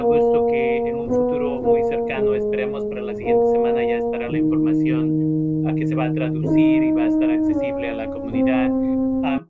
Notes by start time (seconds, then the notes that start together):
0.00 A#3
1.09 B3
1.63 A#3
2.14 G#3
3.24 A#3
4.29 D#3
6.45 D#4
7.51 C#4
8.32 C4